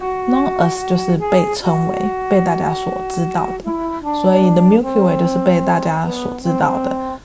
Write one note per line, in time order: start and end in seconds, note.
0.00 1.17 F#4
1.17 1.57 G#4
1.60 3.60 F#4
3.61 4.01 E4
4.01 4.79 D4
4.79 5.99 C4
6.01 6.40 B3
6.40 7.18 C4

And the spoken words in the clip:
known as 就是被称为、被大家所知道的，所以 the Milky Way 就是被大家所知道的